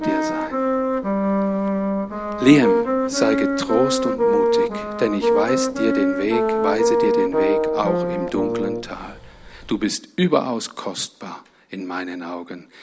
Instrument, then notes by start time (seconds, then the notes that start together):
bassoon
0.00 D#4
0.50 C4
1.03 G3
2.09 G#3
2.60 A#3
2.84 C4
3.11 C#4
3.67 C4
4.17 A#3
4.68 G#3
5.20 A#3
5.45 C4
5.74 C#4
6.29 A3
6.77 A#3
7.31 D#3
7.82 F3
8.31 A#2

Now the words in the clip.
dir sein. Liam, sei getrost und mutig, denn ich weiß dir den Weg, weise dir den Weg auch im dunklen Tal. Du bist überaus kostbar in meinen Augen.